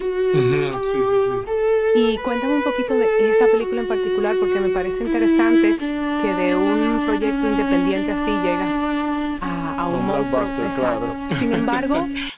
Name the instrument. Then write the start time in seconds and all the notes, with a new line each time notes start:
viola
0.00 F#4
0.72 G4
1.46 A4
2.17 B4
2.88 A4
3.60 F#4
5.06 E4
5.79 D4
7.21 C#4
7.94 D4
9.42 C#4